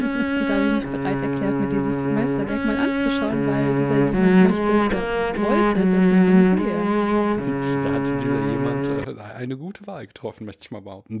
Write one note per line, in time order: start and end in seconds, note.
0.00 0.82 C#4
0.84 2.47 C#3
2.47 3.30 C#4
3.31 4.13 C#3
4.13 4.49 F#3
4.49 4.90 G#3
4.93 5.34 A#3
5.36 5.75 G#3
5.75 6.57 F#3
6.57 7.38 G#3
7.38 9.03 C#3